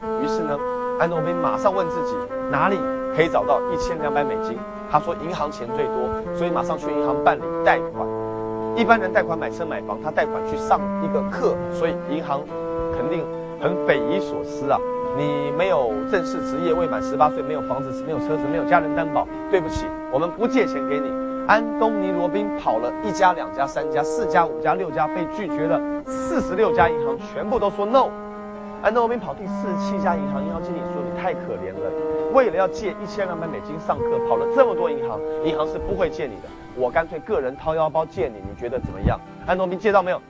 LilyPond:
\new Staff \with { instrumentName = "bassoon" } { \time 4/4 \tempo 4 = 53 a8 b8 c'8 b8 c'4 b8 a8 | gis4 a8 f8 d8 e8 a,4~ | a,4 a8 g8 f4 e4 | d4 b4 c'2 |
d'4 dis'4 c'4 d'4 | dis'4 dis4 dis'8 d'8 c'8 ais8 | gis2 g4 f4 | dis4 gis4 ais4 dis4 | }